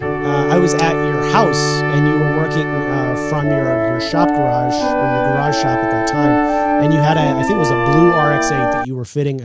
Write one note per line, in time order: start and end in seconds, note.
0.00 2.71 D3
0.00 3.36 F#4
0.00 4.75 A4
0.00 3.42 D5
2.71 3.39 D4
3.41 4.09 C#4
3.41 4.08 E4
3.41 4.10 E5
4.08 5.44 D4
4.08 4.77 D4
4.08 4.78 F#5
4.78 5.45 B3
4.78 5.43 B4
4.78 6.14 G5
5.43 6.13 C#4
5.43 6.13 E4
5.43 7.46 A4
6.13 7.15 D4
6.13 7.16 D4
6.13 6.47 F#5
6.47 6.81 G5
6.81 8.18 A5
7.17 7.52 C4
7.17 7.49 E4
7.46 8.17 F4
7.46 8.83 D5
7.54 8.85 A#3
8.18 8.51 E4
8.18 8.85 G5
8.51 8.85 D4